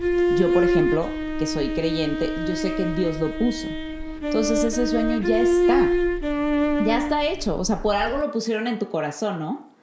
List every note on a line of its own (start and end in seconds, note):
0.00 0.99 F4
1.00 4.21 D#4
4.21 4.71 D4
4.71 5.20 D#4
5.22 6.21 F4
6.21 7.20 D4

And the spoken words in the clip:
yo por ejemplo, que soy creyente, yo sé que Dios lo puso. Entonces ese sueño ya está, ya está hecho, o sea, por algo lo pusieron en tu corazón, ¿no?